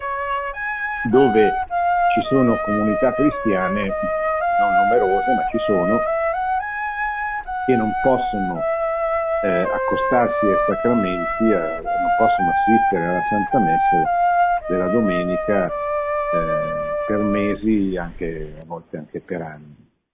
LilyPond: \new Staff \with { instrumentName = "flute" } { \time 4/4 \tempo 4 = 109 cis''4 gis''4 fis''4 f''4 | dis''2 cis''4 dis''4 | f''4 fis''4 dis''4 e''8 fis''8 | gis''4. fis''2 e''8~ |
e''4. c''4 d''4 e''8~ | e''4. f''4 g''4 gis''8~ | gis''8 g''4 f''4 dis''4.~ | dis''8 d''2.~ d''8 | }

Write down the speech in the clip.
dove ci sono comunità cristiane, non numerose, ma ci sono, che non possono eh, accostarsi ai sacramenti, eh, non possono assistere alla Santa Messa della domenica eh, per mesi, anche, a volte anche per anni.